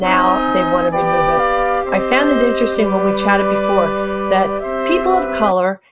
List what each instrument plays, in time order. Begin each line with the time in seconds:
0.00 bassoon C4, clarinet D#4, oboe D#5, flute G#5
0.91 bassoon B3, clarinet G4, oboe D5, flute G5
1.38 flute F5
1.84 bassoon C4, oboe C5, flute D#5
2.76 bassoon G3, oboe B4, flute D5
4.59 bassoon C4, oboe C5, flute E5
5.07 oboe B4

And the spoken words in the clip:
now they want to remove it. I found it interesting when we chatted before that people of color,